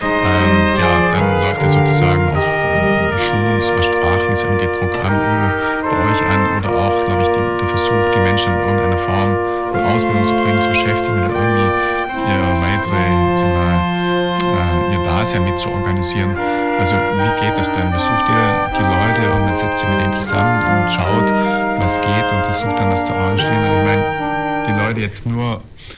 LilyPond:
<<
  \new Staff \with { instrumentName = "trumpet" } { \time 4/4 \tempo 4 = 77 dis''4 d''8 f''4. dis''4 | d''2~ d''8 ais'4 c''8~ | c''8 d''2.~ d''8~ | d''8 f''2 g''4.~ |
g''8 a''2.~ a''8~ | a''4 f''4 g''2~ | g''2 f''4 dis''8 f''8~ | f''2 g''2 | }
  \new Staff \with { instrumentName = "oboe" } { \time 4/4 c''4. b'8 ais'2~ | ais'2~ ais'8 g'4 a'8~ | a'8 ais'2.~ ais'8~ | ais'8 c''2 d''4 c''8~ |
c''1~ | c''4 ais'2 d''4 | g'4 c''4 f'4 ais'4 | c''4 ais'2. | }
  \new Staff \with { instrumentName = "saxophone" } { \time 4/4 dis'4 gis'4 g'8 f'8 g'4 | f'2~ f'8 dis'4.~ | dis'8 f'2.~ f'8~ | f'2.~ f'8 e'8~ |
e'8 f'2.~ f'8~ | f'2 dis'4 d'4 | dis'2 d'4 dis'4~ | dis'4 d'4 dis'4 d'4 | }
  \new Staff \with { instrumentName = "double bass" } { \time 4/4 gis8 g8 f8 dis8 d4 dis8 g8 | ais2~ ais8 dis'4 d'8 | c'8 ais2.~ ais8~ | ais8 a2 ais4 c'8~ |
c'8 f2.~ f8~ | f4 d'4 dis'8 d'8 c'8 b8 | c'8 ais8 gis8 g8 gis8 f8 g4 | gis4 ais4 dis2 | }
>>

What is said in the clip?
ähm, ja, dann läuft ja sozusagen auch ähm, Schulungs-, was Sprachliches angeht, Programm irgendwo bei euch an oder auch, glaube ich, die, der Versuch, die Menschen in irgendeiner Form in Ausbildung zu bringen, zu beschäftigen oder irgendwie ihre weitere, sag mal, äh, ihr Dasein mit zu organisieren. Also wie geht das dann? Besucht ihr die Leute und man setzt sich mit denen zusammen und schaut, was geht und versucht dann was zu arrangieren. Aber ich meine, die Leute jetzt nur